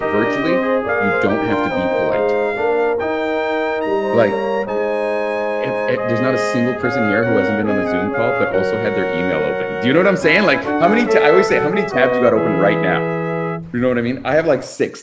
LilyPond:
<<
  \new Staff \with { instrumentName = "trumpet" } { \time 4/4 \tempo 4 = 141 dis''2 f''4 g''4~ | g''4 f''2 g''4~ | g''4 ais''2 gis''4~ | gis''2 dis''2 |
f''4 fis''4 gis''8 fis''8 f''4 | fis''1 | gis''4 fis''4 e''4 fis''8 e''8 | dis''4 e''2. | }
  \new Staff \with { instrumentName = "horn" } { \time 4/4 ais'4 c''4 d''8 c''8 ais'4 | c''2 ais'2~ | ais'4. c''8 cis''4 c''4~ | c''1 |
cis''2 dis''4 cis''4~ | cis''1~ | cis''8 b'8 a'8 b'8 cis''8 b'8 a'4 | b'1 | }
  \new Staff \with { instrumentName = "trombone" } { \time 4/4 g'4. gis'4. g'8 f'8 | dis'2 d'4 dis'4~ | dis'2 ais4 dis'4~ | dis'2 gis'2~ |
gis'4 ais'4 gis'2 | ais'1 | e'4 fis'8 gis'8 a'4. gis'8 | fis'4 gis'2. | }
  \new Staff \with { instrumentName = "tuba" } { \time 4/4 dis'8 d'8 c'4 ais4 dis'8 d'8 | c'8 ais8 gis4 ais4 dis'4~ | dis'4 g2 gis4~ | gis1 |
cis'4 c'8 ais8 c'4 cis'4 | fis1 | cis'4 d'4 a4 fis4 | b4 e2. | }
>>